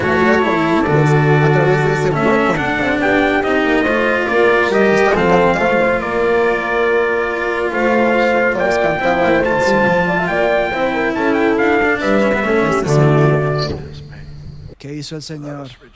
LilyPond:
<<
  \new Staff \with { instrumentName = "trumpet" } { \time 4/4 \tempo 4 = 140 cis''2 d''2~ | d''4 e''4 fis''4 g''4 | dis''2 d''4 dis''4 | f''2 d''2~ |
d''2 f''2 | g''2 a''2 | g''2 a''8 g''8 f''4 | e''2 d''2 | }
  \new Staff \with { instrumentName = "horn" } { \time 4/4 a'1~ | a'2. g'4~ | g'4 c''4 ais'2 | a'4 c''4 ais'2~ |
ais'2 c''2 | d''4 c''2~ c''8 d''16 e''16 | d''4 c''8 ais'8 a'2 | b'4 a'8 g'8 fis'2 | }
  \new Staff \with { instrumentName = "cello" } { \time 4/4 fis'4 e'4 fis'2~ | fis'4 cis'4 d'2 | dis'4 f'2 g'4 | c'4 f'2.~ |
f'1~ | f'4 e'4 f'2~ | f'4 e'2~ e'8 d'8~ | d'8 cis'16 b16 cis'4 a2 | }
  \new Staff \with { instrumentName = "double bass" } { \time 4/4 a2 d2~ | d4 a4 d'8 c'8 b4 | c'8 ais8 a4 ais4 g4 | f4 a4 ais2~ |
ais2 a2 | ais4 c'8 ais8 a8 g8 f4 | ais4 c'4 cis'4 d'4 | g4 a4 d2 | }
>>